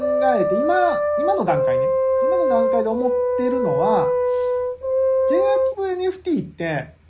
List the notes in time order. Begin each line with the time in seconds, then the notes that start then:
0.00 D5
1.45 C5
2.88 B4
4.81 C5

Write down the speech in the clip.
えて、今、今の段階ね、今の段階で思ってるのは、ジェネラティブ NFT って